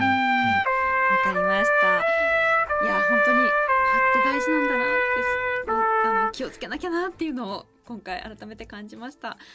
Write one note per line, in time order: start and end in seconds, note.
0.00 0.65 G5
0.65 1.32 C5
1.34 1.99 D5
1.99 2.65 E5
2.68 3.68 D5
3.68 4.32 C5
4.32 5.65 B4
5.67 6.34 A4